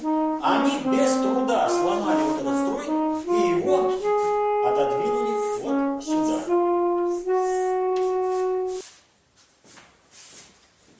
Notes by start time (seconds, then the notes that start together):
0.00 D#4
0.40 C#4
0.80 C4
1.61 F4
2.01 D#4
2.40 C#4
2.83 D#4
3.23 F4
3.60 F#4
3.99 G#4
5.61 C#4
6.03 D#4
6.43 F4
7.21 F#4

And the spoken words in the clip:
они без труда сломали вот этот строй и его отодвинули вот сюда.